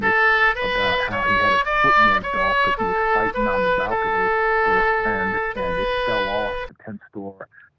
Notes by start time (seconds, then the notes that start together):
0.01 A4
0.55 B4
1.11 C#5
1.65 D5
2.22 C#5
2.77 A4
3.34 B4
3.89 A4
5.55 B4